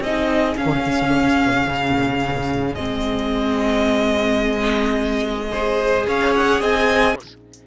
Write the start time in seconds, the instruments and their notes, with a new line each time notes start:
0.00 cello C4, viola D#4, violin G#4 D#5
0.56 viola C#4, cello C#4, violin F5
1.67 cello C#3
2.74 cello G#3, viola C4, violin D#5
5.51 viola G#4, violin C5
6.07 cello C#4, violin C#5 F5
6.34 violin F#5
6.60 cello C4, violin D#5 G#5